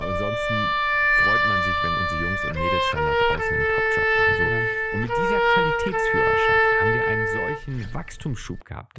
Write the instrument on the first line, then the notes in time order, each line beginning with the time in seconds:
oboe
0.00 D5
2.55 C5
2.95 A#4
3.38 A4
5.09 A#4
5.92 A4